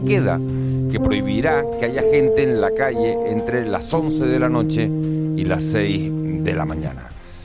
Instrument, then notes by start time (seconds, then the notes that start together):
tuba
0.00 C3
0.97 C4
1.47 A#3
1.98 A3
2.92 A#3
3.91 D#3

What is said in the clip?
queda que prohibirá que haya gente en la calle entre las 11 de la noche y las 6 de la mañana.